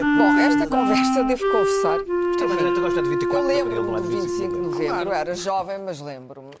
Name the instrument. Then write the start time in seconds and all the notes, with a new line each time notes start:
clarinet
0.00 D4
0.68 C4
1.39 G4
2.05 F4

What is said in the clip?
É por Bom, isso é que esta conversa, devo confessar. A extrema-direita gosta de 24 Eu de Abril, lembro-me não é do de 25 de novembro. novembro, era jovem, mas lembro-me.